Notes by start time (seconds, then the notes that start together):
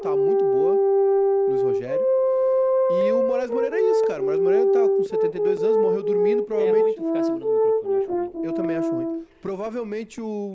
0.00 G4
1.86 C5
3.49 A#4
3.70 A4
4.17 G4
5.10 A4
5.35 G#4
5.56 A4
6.00 G#4
6.50 A4
6.96 E4
7.41 A4
7.84 G4
8.08 F4
8.34 E4